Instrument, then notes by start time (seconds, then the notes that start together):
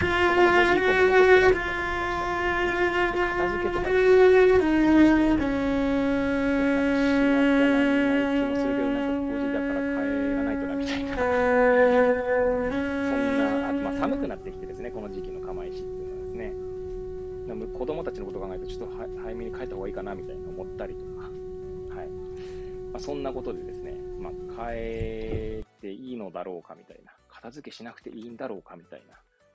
cello
0.01 F4
0.75 F#4
1.52 F4
3.85 F#4
4.60 D#4
5.40 C#4
11.16 B3
12.71 C#4
14.23 F#4